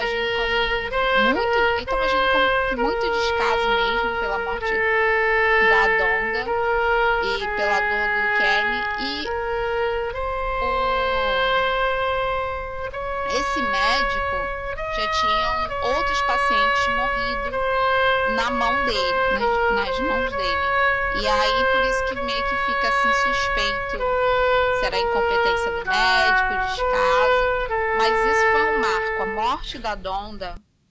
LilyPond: \new Staff \with { instrumentName = "oboe" } { \time 4/4 \tempo 4 = 65 ais'4 c''8 ais'8 c''4 ais'4~ | ais'4 a'2 ais'4 | gis'2 ais'4 c''4~ | c''2 cis''2 |
dis''4 cis''2 c''4 | cis''8 c''8 ais'8 c''8 cis''4 c''4 | cis''2 b'4 ais'4 | fis'4 b'4 a'2 | }